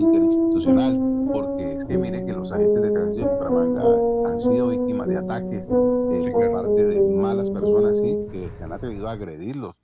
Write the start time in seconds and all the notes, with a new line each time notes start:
0.00 E4
0.65 C4
1.26 C#4
1.91 F#3
2.53 G#3
3.21 C#4
3.48 B3
3.81 A#3
4.42 B3
5.05 F#3
5.70 B3
6.33 A#3
6.63 G#3
6.94 G3
7.61 G#3